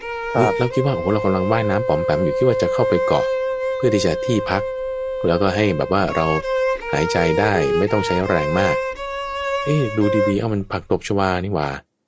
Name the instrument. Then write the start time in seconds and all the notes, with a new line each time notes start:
violin
0.00 A#4
0.70 C5
6.08 C#5
6.42 C5
6.80 A#4
7.52 G#4
7.87 A#4
8.23 C5
8.95 C#5
10.00 C5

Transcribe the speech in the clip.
เราคิดว่าโอ้โหเรากำลังว่ายน้ำป๋อมแปมอยู่คิดว่าจะเข้าไปเกาะเพื่อที่จะที่พักแล้วก็ให้แบบว่าเราหายใจได้ไม่ต้องใช้แรงมากเฮ้ดูดีๆ เอามันผักตบชวานี่หว่า